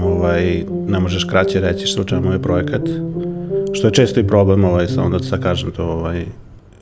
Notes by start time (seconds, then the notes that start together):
0.00 G3
0.68 F3
1.38 G3
2.09 C3
2.42 D3
2.78 E3
3.15 F3
3.48 G3
4.17 G2
4.87 C3